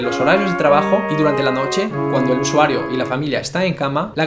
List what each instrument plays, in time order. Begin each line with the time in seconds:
0.00 double bass C#4, saxophone F4, trumpet G#4 F5
0.31 trumpet C#5
0.63 double bass G3, saxophone A#4, trumpet D#5
1.26 double bass G#3, saxophone G#4, trumpet C5
1.58 saxophone F#4
1.90 double bass C#3, saxophone E4, trumpet G#4 C#5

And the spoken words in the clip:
los horarios de trabajo y durante la noche, cuando el usuario y la familia están en cama, la